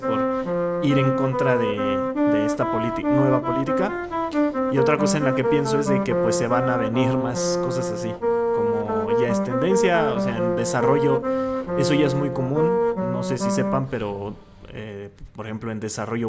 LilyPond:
\new Staff \with { instrumentName = "bassoon" } { \time 4/4 \tempo 4 = 139 c'4 f4 c'4 b4 | c'4 d'4 e'4 d'4 | e'8 c'8 f'8 e'8 d'8 c'8 ais8 g8 | c'8 ais8 a8 g8 f4 c'4 |
c4 f2 ais4~ | ais8 a8 ais8 g8 c'8 ais8 a8 g8 | f4 ais4 c'4 f4~ | f4 ais4 fis4 g4 | }